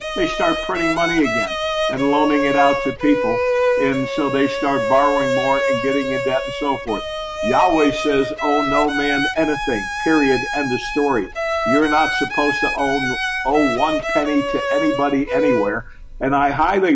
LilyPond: \new Staff \with { instrumentName = "violin" } { \time 4/4 \tempo 4 = 122 dis''4. e''8 fis''8 e''8 dis''4 | cis''2 b'2 | cis''1~ | cis''2 dis''2~ |
dis''4 e''4 fis''4 gis''4~ | gis''2. e''4 | fis''4 gis''4 fis''4. e''8 | dis''8 e''8 cis''2 b'4 | }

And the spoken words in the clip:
they start printing money again and loaning it out to people. And so they start borrowing more and getting in debt and so forth. Yahweh says, owe no man anything, period, end of story. You're not supposed to own, owe one penny to anybody anywhere. And I highly